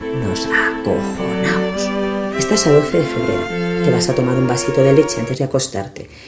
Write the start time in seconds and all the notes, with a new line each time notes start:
0.00 A3 C4 E4 A4
0.85 G3
1.15 F#3 A4 D5
1.73 G3 B3 G4
2.32 C4 E5
2.89 A3 F4 F5
3.47 F3 F4 A4
4.08 A#3 A#4 C#5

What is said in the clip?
nos acojonamos. Estás a 12 de febrero. Te vas a tomar un vasito de leche antes de acostarte.